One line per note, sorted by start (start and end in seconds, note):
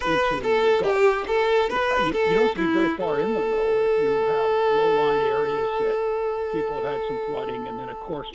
0.00 0.41 B4
0.43 0.83 A4
0.83 1.25 G4
1.27 1.69 A4
1.69 2.12 B4
2.13 2.55 A4
2.56 2.98 E4
2.98 8.30 A4